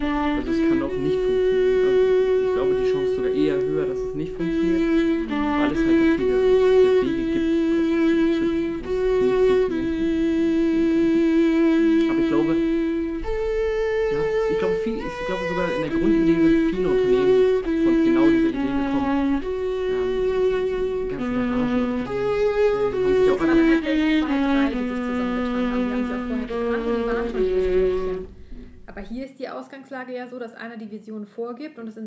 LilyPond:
\new Staff \with { instrumentName = "viola" } { \time 4/4 \tempo 4 = 68 d'8 e'8 fis'2.~ | fis'4 e'4 d'8 e'8 fis'4 | e'2 fis'4 e'4~ | e'2. a'4~ |
a'4 b'4 e'4 fis'4 | e'4 cis'4 fis'2 | b4 gis'4 fis'8 e'8 dis'8 cis'8 | b2 ais4 fis4 | }